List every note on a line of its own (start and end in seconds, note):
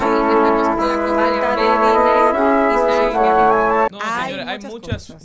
0.00 0.76 A3
0.00 0.77 C#4
0.00 1.54 E4
0.00 0.77 A4
0.77 1.56 G#3
0.77 3.88 E4
0.77 1.55 B4
1.55 1.93 A3
1.55 2.34 A4
1.55 1.93 C#5
1.93 2.32 B3
1.93 2.32 D#5
2.32 2.71 C#4
2.32 3.12 G#4
2.32 3.10 E5
2.71 3.10 B3
3.12 3.88 A3
3.12 3.88 C#5
3.12 3.50 F#5
3.50 3.69 G#5
3.69 3.88 A5